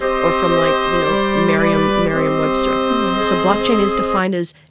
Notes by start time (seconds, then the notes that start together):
0.00 C4 G4 C5 D#5
1.03 G3 D5
1.58 B4
2.09 C4 C5 D#5
3.15 G#4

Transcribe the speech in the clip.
or from like you know Merriam Merriam Webster. Hmm. So blockchain is defined as